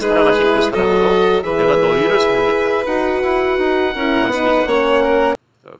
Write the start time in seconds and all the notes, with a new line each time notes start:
0.00 G#3 D#4 G#4 B4
0.38 E4
0.72 F#3 F#4 A4 D#5
1.42 E3 G#4 B4 E5
2.14 E4
2.85 D#4 F#4 F#5
3.22 E4
3.58 D#4
3.93 C#4 E4 A#4
4.26 B3 D#4
4.32 B4
4.66 A#3 C#4 C#5
5.02 A#4